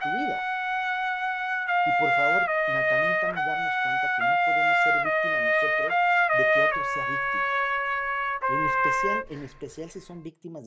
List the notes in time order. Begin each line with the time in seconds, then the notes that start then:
0.00 F#5
1.67 F5
2.47 D#5
3.35 F#5
4.20 F5
5.04 D#5
5.89 F5
6.29 D#5
6.71 C#5
8.42 C5